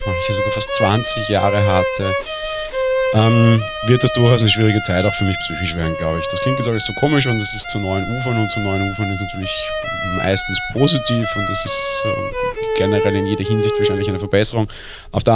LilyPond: \new Staff \with { instrumentName = "violin" } { \time 4/4 \tempo 4 = 134 c''4. cis''8 dis''4 c''4~ | c''8 cis''8 dis''4 c''4 cis''4 | dis''2 f''2~ | f''4 cis''2 fis''4~ |
fis''4 f''2.~ | f''4 dis''4 e''4 fis''4 | dis''4 e''4 cis''4. b'8 | a'2 gis'2 | }